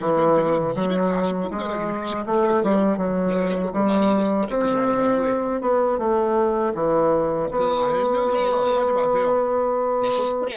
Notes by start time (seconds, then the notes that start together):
0.00 E3
0.75 F#3
1.50 G#3
2.26 A3
2.63 G3
2.97 F#3
3.73 G3
4.49 C4
5.61 B3
5.98 A3
6.74 E3
7.50 B3